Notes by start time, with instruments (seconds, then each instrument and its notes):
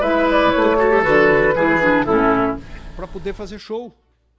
0.00 bassoon G#3, clarinet E4, oboe B4, flute E5
0.30 flute D5
0.51 bassoon A3, flute C#5
0.77 clarinet F#4, oboe A4
0.89 clarinet G4
1.02 bassoon D3, clarinet F#4, flute B4
1.54 bassoon E3, clarinet E4, oboe G#4
1.80 clarinet D4
2.04 bassoon A2, clarinet C#4, oboe E4, flute A4